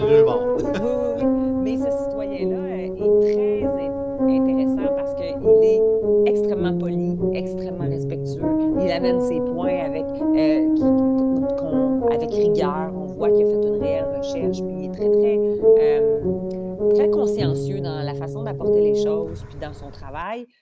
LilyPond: \new Staff \with { instrumentName = "tuba" } { \time 4/4 \tempo 4 = 100 a8 b8 cis'4 c'4 cis'4 | fis4 gis4 cis'4 c'4 | cis'4 a4 gis4 f4 | fis4 cis4 dis'8 cis'8 b4 |
cis'4 dis'4 c'4 cis'8 c'8 | ais8 gis8 fis4 gis4 cis'4 | fis4 gis4 a4 fis4 | gis4 cis2 gis4 | }